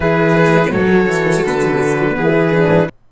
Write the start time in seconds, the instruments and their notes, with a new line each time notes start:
0.00 cello E3, horn E4, violin G#4, trumpet B4
0.70 cello F#3, horn F#4, violin A4, trumpet C#5
1.08 cello E3
1.45 cello D3, trumpet B4
2.16 cello E3, horn E4, violin G#4
2.53 horn D4